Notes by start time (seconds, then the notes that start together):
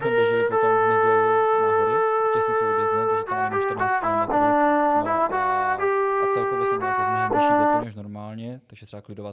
0.01 A#4
0.51 A4
3.27 F#4
3.51 G4
3.79 F#4
4.02 E4
4.31 D4
5.05 E4
5.31 F#4
5.78 G4
6.80 F#4
7.32 D4